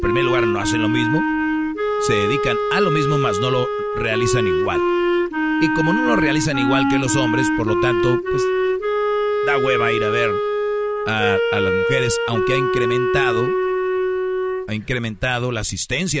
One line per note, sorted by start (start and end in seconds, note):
0.00 0.58 F4
0.58 1.74 D#4
1.74 4.10 G#4
4.10 4.69 F#4
4.70 5.28 F4
5.30 6.48 D#4
6.49 7.04 C#4
7.04 7.63 D#4
7.64 8.22 F4
8.22 8.79 F#4
8.79 11.14 G#4
11.19 12.32 A#4
12.32 14.67 F#4